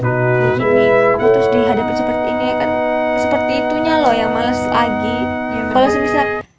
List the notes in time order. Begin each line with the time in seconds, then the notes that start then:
0.00 B2 D#4 F#4 B4
0.58 G#3 E4 B4 E5
1.18 A3 C#5 F#5
1.75 B3 D#4 B4
5.84 G#4 D#5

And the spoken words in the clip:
gini kayak gini. Aku terus dihadapin seperti ini kan seperti itunya loh yang males lagi. Iya, kalau semisal